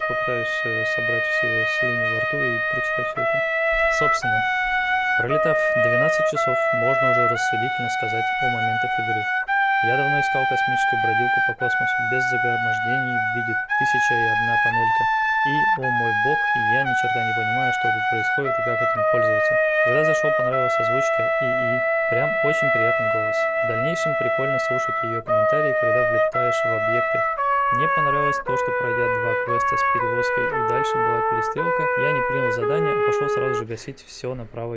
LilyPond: \new Staff \with { instrumentName = "trumpet" } { \time 4/4 \tempo 4 = 57 dis''2. e''4 | fis''4 dis''4 e''4 fis''4~ | fis''4 g''2 fis''4~ | fis''4 gis''4 a''4 gis''4 |
fis''4. e''8 dis''4. e''8~ | e''1 | dis''4 e''4 cis''4 b'4 | cis''8 b'8 a'4 b'4 gis'4 | }